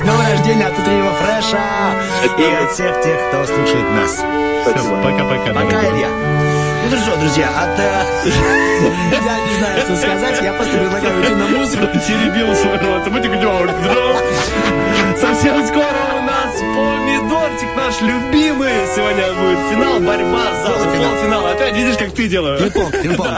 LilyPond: <<
  \new Staff \with { instrumentName = "trumpet" } { \time 4/4 \tempo 4 = 87 fis''2 e''4 fis''8 e''8 | d''4 e''4 fis''4 e''4~ | e''8 d''4. fis''4 g''4 | a''2 fis''2 |
e''4 fis''4 g''4 fis''4 | d''4 e''4 fis''4 gis''4 | a''4 gis''2 fis''4 | e''4 fis''4 e''4 dis''4 | }
  \new Staff \with { instrumentName = "violin" } { \time 4/4 a'4 d''4 cis''2 | b'4 a'8 g'8 fis'16 a'8 fis'16 b'4 | a'2. b'4 | a'4 cis''4 d''2 |
e''4 d''2 cis''4 | b'4 a'2 b'4 | cis''4 b'2 c''4 | cis''4 dis''4 cis''4. c''8 | }
  \new Staff \with { instrumentName = "saxophone" } { \time 4/4 d'4 a'2 ais'4 | fis'4 e'4 d'2 | cis'4 fis'4 d'2 | e'4 a'2.~ |
a'2 d'8 e'8 fis'4~ | fis'4 e'4 d'2 | e'2. fis'4 | gis'4 a'4 gis'2 | }
  \new Staff \with { instrumentName = "double bass" } { \time 4/4 d4 d'4 a8 g8 fis4 | b4 cis'4 d'4 g4 | a4 d4 d'8 cis'8 b4 | cis'4 a4 d'2 |
cis'4 d'8 cis'8 b4 ais4 | b4 cis'4 d'4 b4 | a4 e'2 dis'4 | cis'4 c'4 cis'4 gis4 | }
>>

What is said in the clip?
днем рождения от утреннего фреша. И от всех тех, кто слушает нас. Спасибо. Пока-пока, Пока, дорогой. Илья. Ну что, друзья, от... э, Я не знаю, что сказать. Я просто предлагаю уйти на музыку. Теребил свой рот. Совсем скоро у нас помидорчик наш любимый. Сегодня будет финал, борьба за Полуфинал. полуфинал. Опять видишь, как ты делаешь.